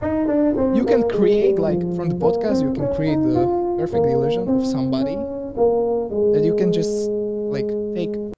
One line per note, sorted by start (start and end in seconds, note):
0.02 0.27 D#4
0.27 0.55 D4
0.56 0.84 C4
0.86 1.12 A#3
1.12 1.40 G#3
1.40 1.67 G3
1.67 2.20 F3
2.20 2.48 A#3
2.48 2.76 C4
2.79 3.06 C#4
3.06 3.34 D#4
3.34 3.90 F4
3.93 4.46 A#3
4.46 4.98 C4
4.98 5.54 C#4
5.56 6.10 A#3
6.10 8.32 G#3